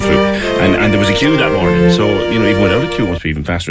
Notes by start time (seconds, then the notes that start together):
0.00 G3 G4 A#4 D5
0.39 A3 F4 C5 D#5
0.79 A#3 A#4 D5
1.21 D#3 G4 C5
1.59 F3 F4 A4
1.99 A#3 A#4 D5